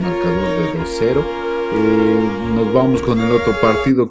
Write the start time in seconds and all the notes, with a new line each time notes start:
0.00 A#3 F4 A#4 C#5
0.39 D#4
0.76 C#4 F4 A#4
3.15 A#4 C#5 F5
3.52 G#4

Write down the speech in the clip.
marcador de 2-0. Eh, nos vamos con el otro partido